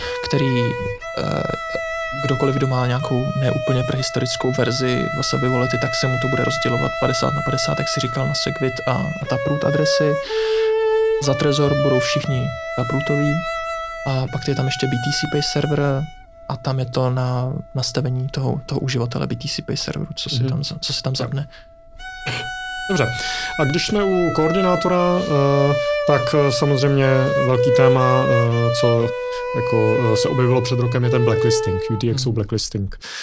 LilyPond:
\new Staff \with { instrumentName = "violin" } { \time 4/4 \tempo 4 = 60 b'4 e''2 dis''4 | e''1~ | e''4~ e''16 cis''4 a'4 d''8.~ | d''16 e''2 fis''4.~ fis''16~ |
fis''16 e''2.~ e''8.~ | e''2 fis''2 | e''4 d''2 cis''8 b'8 | cis''8 d''8 b'2 a'4 | }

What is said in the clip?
který eh, kdokoliv, kdo má nějakou neúplně prehistorickou verzi Wasabi Wallety, tak se mu to bude rozdělovat 50 na 50, jak si říkal, na Segwit a, a Taproot adresy. Za Trezor budou všichni Taprootoví, a pak je tam ještě BTC Pay server a tam je to na nastavení toho, toho uživatele BTC Pay serveru, co si, mm-hmm. tam, co si tam zapne. Dobře. A když jsme u koordinátora, eh, tak eh, samozřejmě velký téma, eh, co jako se objevilo před rokem, je ten blacklisting, UTXO hmm. blacklisting.